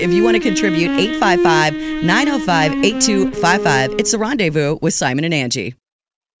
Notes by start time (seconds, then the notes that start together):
0.00 F4
0.41 D#4
0.83 C#4
1.03 D#4
1.22 F4
1.66 D#4
2.47 C#4
2.89 C4
3.32 G#3